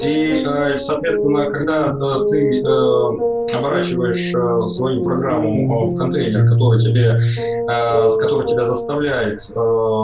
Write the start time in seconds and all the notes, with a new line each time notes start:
0.00 A#3
0.29 C4
0.55 C#4
1.06 G#3
1.59 D#3
1.85 C#3
2.13 G#3
2.63 A3
3.17 A#3
3.70 F3
4.76 F#3
4.98 F3
5.27 D#3
5.52 C3
5.80 F3
6.33 A#2
7.36 A#3
7.90 A3
8.43 A#3